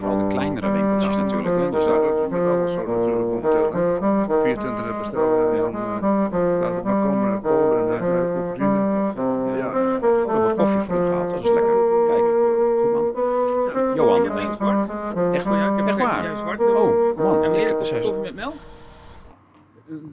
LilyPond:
\new Staff \with { instrumentName = "bassoon" } { \time 4/4 \tempo 4 = 105 g,4 g4. f8 dis4 | f4 ais,4 dis8 f8 g8 dis8 | gis4 dis4 gis8 g8 f4 | g4 dis4 f4 g4 |
c4 c'8 ais8 a8 g8 f4 | ais2. b4 | c'8 ais8 gis8 g8 gis8 f8 g4 | gis4 ais4 dis2 | }